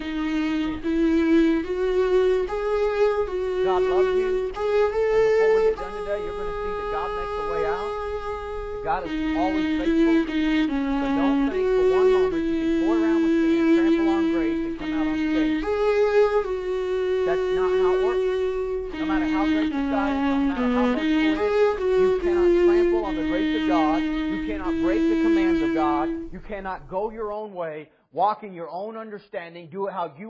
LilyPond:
\new Staff \with { instrumentName = "viola" } { \time 4/4 \tempo 4 = 73 dis'4 e'4 fis'4 gis'4 | fis'4. gis'8 a'4 gis'4~ | gis'2. dis'4 | e'8 dis'8 cis'4 fis'4 e'4~ |
e'2 dis'4 gis'4 | fis'2. dis'4 | cis'4 b8 dis'8 gis'8 fis'8 f'4 | dis'2 e'2 | }